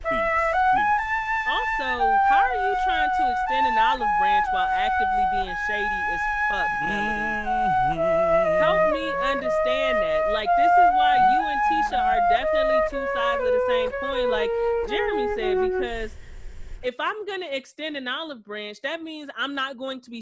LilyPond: \new Staff \with { instrumentName = "flute" } { \time 4/4 \tempo 4 = 121 e''4 fis''8 gis''8 a''2 | g''4 fis''2 a''4 | gis''4 fis''2 gis''4~ | gis''2. fis''4 |
e''4 dis''4 cis''4 dis''4~ | dis''4 f''4 fis''4 gis''4 | fis''8 f''8 dis''4 cis''4 b'4 | cis''8 b'8 ais'4 gis'4 fis'4 | }